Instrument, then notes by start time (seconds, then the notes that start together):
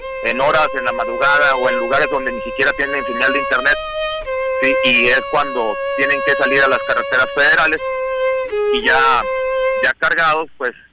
violin
0.00 C5
2.84 C#5
3.54 D#5
4.24 C5
4.93 C#5
7.77 C5
8.50 G#4
8.83 A#4
9.20 C5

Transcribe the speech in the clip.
en horas, en la madrugada o en lugares donde ni siquiera tienen señal de internet, sí, y es cuando tienen que salir a las carreteras federales y ya, ya cargados, pues